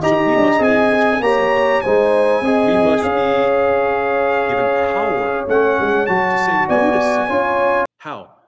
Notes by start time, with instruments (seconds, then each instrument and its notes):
0.00 tuba D#4, trombone G4, horn D#5, trumpet A#5
0.35 tuba D4
0.58 tuba C4, trombone G#4, trumpet G#5
1.20 tuba A#3, trombone G4, horn C#5, trumpet A#5
1.81 tuba G#3, trombone D#4, horn C5, trumpet G#5
2.41 tuba C4, trombone G#4, horn D#5
3.02 tuba C#4, horn C#5, trumpet F5
5.47 tuba A3, trombone C#4, trumpet F#5
5.80 tuba G#3
6.06 tuba F#3, trombone F#4, trumpet A5
6.67 tuba B3, horn D5, trumpet G#5
7.26 tuba C#4, trombone F4, horn C#5